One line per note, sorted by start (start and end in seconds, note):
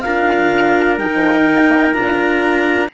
0.00 1.00 D4
0.00 0.99 F4
0.00 2.89 A#4
0.00 0.95 F5
0.98 1.94 D#4
0.98 1.93 D#4
0.98 1.93 G5
1.93 2.89 D4
1.93 2.88 F4
1.93 2.88 A#5